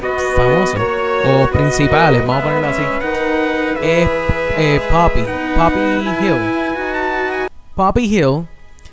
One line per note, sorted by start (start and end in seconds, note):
0.00 0.75 B3
0.00 0.77 B3
0.00 0.76 F#4
0.00 0.76 D#5
0.76 1.49 A#3
0.76 2.27 F#4
0.76 1.51 C#5
1.49 1.87 B3
1.49 7.48 B4
1.49 2.27 D#5
1.88 2.23 A#3
2.23 2.98 G#3
2.23 2.64 B3
2.30 3.00 E5
2.64 3.01 C#4
3.00 3.76 D#3
3.00 3.76 D#4
3.00 3.75 F#5
3.75 4.51 E3
3.75 5.25 G#4
3.75 5.25 E5
4.51 5.26 G#3
5.25 6.02 B3
5.25 6.00 D#4
5.25 6.01 F#5
6.00 6.74 E4
6.00 6.77 E4
6.00 6.93 G#5
6.74 7.48 D#4
6.74 7.48 F#4
6.93 7.31 A5
7.31 7.48 G#5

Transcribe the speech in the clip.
famosos o principales, vamos a ponerlo así, es eh, Poppy. Poppy Hill. Poppy Hill,